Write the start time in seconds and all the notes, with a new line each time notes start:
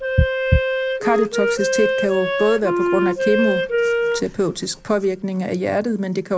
0.00 C5
1.00 G#4
1.31 A#4
1.57 C5
2.07 C#5
2.63 F4
3.15 C5
3.69 A#4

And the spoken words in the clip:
Kardiotoksicitet kan jo både være på grund af kemoterapeutisk påvirkning af hjertet, men det kan